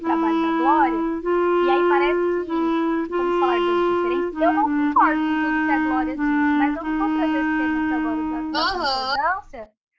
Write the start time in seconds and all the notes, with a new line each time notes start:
0.00 E4
1.22 F4
2.45 E4
3.09 F4
4.32 D#4
4.63 D4
4.95 D#4
6.14 D4
6.80 D#4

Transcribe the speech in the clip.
trabalho da Glória, e aí parece que vamos falar das diferenças. Eu não concordo com tudo que a Glória diz, mas eu não vou trazer esse tema aqui agora da, da uhum. concordância,